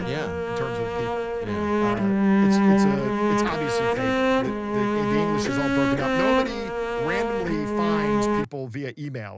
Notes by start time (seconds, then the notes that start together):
0.00 A#3
1.47 G#3
1.98 G3
2.98 G#3
3.48 A#3
3.96 C4
4.45 G#3
5.47 C#4
6.00 C4
6.46 A#3
7.47 G#3